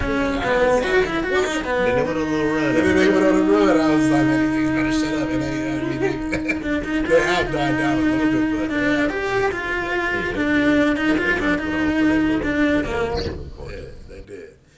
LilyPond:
\new Staff \with { instrumentName = "cello" } { \time 4/4 \tempo 4 = 145 cis'4 b4 fis'8 e'8 fis'8 dis'8 | b4 dis'2.~ | dis'1~ | dis'1 |
d'8 dis'8 f'4 dis'2~ | dis'4 d'4 g'4 f'4~ | f'4 d'4. dis'8 f'8 d'8 | dis'2 d'4 ais4 | }